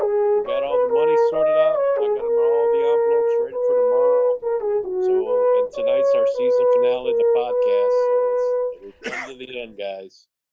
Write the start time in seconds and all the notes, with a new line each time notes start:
0.00 G#4
0.45 C#5
0.69 B4
0.89 A#4
1.32 D#5
1.75 C#5
1.96 G#4
2.19 A#4
3.52 B4
4.42 A#4
4.60 G#4
4.83 F#4
5.25 B4
5.73 C#5
6.34 B4
7.03 A#4
7.46 B4